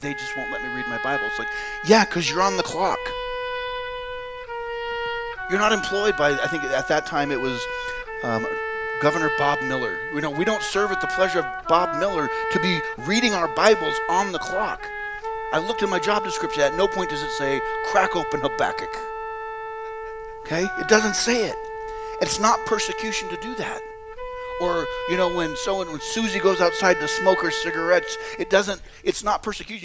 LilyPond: \new Staff \with { instrumentName = "oboe" } { \time 4/4 \tempo 4 = 67 gis'2~ gis'8 ais'8 b'4~ | b'4 ais'4 fis'2 | b'4 a'2~ a'8 gis'8 | fis'4 e'8 a'4 gis'8 a'4 |
fis'8 gis'8 a'2.~ | a'2. fis'4 | a'2. b'4~ | b'4 a'2. | }